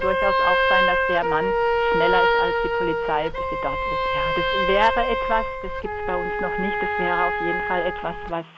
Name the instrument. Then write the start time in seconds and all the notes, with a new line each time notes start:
oboe
0.00 C5
1.21 A#4
3.33 C5
5.83 G#4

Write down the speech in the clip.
durchaus auch sein, dass der Mann schneller ist als die Polizei, bis sie dort ist. Ja, das wäre etwas, das gibt es bei uns noch nicht, das wäre auf jeden Fall etwas, was